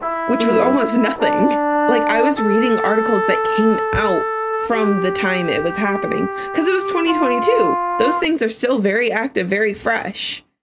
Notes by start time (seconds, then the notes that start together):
0.01 E4
1.19 D4
2.35 A4
4.71 G4
7.06 F4